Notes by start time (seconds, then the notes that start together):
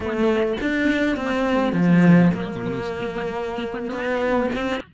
0.00 A3
0.60 D4
1.16 C4
1.72 F3
2.33 A#3
3.91 B3
4.55 C4